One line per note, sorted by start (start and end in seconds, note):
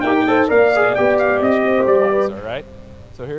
0.00 0.48 D#4
0.00 0.26 A#4
0.00 0.46 G5
0.06 0.27 G4
0.27 0.48 A4
0.27 0.48 C5
0.48 0.96 A#3
0.48 0.71 A#4
0.48 1.62 D5
0.48 0.94 F5
0.75 0.96 G#4
0.94 1.40 B3
0.94 2.33 G4
0.94 1.17 G5
1.18 1.41 F5
1.40 1.86 C4
1.40 1.86 D#5
1.64 2.10 C5
1.86 2.32 G3
1.86 2.32 D5
2.10 2.33 B4